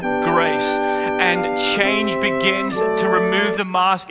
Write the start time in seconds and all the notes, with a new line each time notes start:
0.00 B3 D4 G4 G5
1.34 F5
1.82 C4 E5
2.70 F#3 A3 A4 D5